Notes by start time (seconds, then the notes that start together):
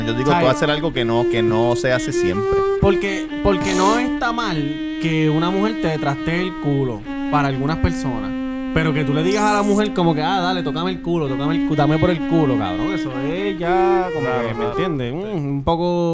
0.00 D4
0.94 F4
1.89 D#4
2.12 F4
2.32 G4
2.83 F4
3.04 D#4
3.29 D4
4.21 D#4
7.05 C#4
7.49 C4
11.27 C#4
11.72 D#4
12.16 C#4
12.63 D#4
13.11 C#4
13.36 D#4
13.63 F4
14.04 A#4
14.53 G#4
14.72 G4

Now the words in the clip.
Yo digo, ¿Sabes? tú hacer algo que no, que no se hace siempre. Porque, porque no está mal que una mujer te trastee el culo para algunas personas. Pero que tú le digas a la mujer como que, ah, dale, tócame el culo, tócame el culo, dame por el culo, cabrón. Eso es ya como Claro, que, ¿me claro. entiendes? Mm, un poco...